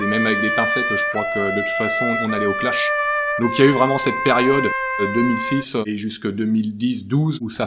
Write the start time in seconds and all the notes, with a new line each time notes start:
0.00 D5
1.15 E5
2.28 D5
3.42 C5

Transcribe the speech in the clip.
Et même avec des pincettes, je crois que de toute façon, on allait au clash. Donc il y a eu vraiment cette période 2006 euh, et jusque 2010-12 où ça